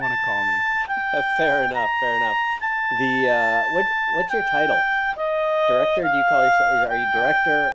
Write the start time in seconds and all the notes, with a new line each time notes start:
0.00 A5
0.87 G5
1.73 A#5
2.59 A5
4.29 G5
5.15 D#5
6.02 F5
6.88 G5